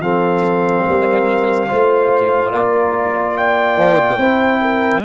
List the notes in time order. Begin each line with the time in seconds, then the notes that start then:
0.00 F3 C4 A4 F5
0.86 G3 A#4
1.68 A3 F4 C5
2.50 A#3 A#4 D5
3.37 D5 G5
4.17 C4 E4 C5
4.61 A#4